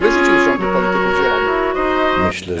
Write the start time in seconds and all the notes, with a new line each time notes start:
0.00 C#4 F4 G#4 C#5
0.58 F#3 F#4 A#4
1.17 F#4
1.46 E4
1.73 D#4 C5 D#5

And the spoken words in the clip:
wyrzucił z rządu polityków zielonych. Myślę,